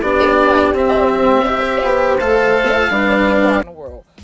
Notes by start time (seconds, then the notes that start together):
0.00 B3 D4 G4 D5
0.72 C4 E5
1.45 G4 C5
1.83 B3
2.18 A3 A4 F5
2.90 G3 D4 B4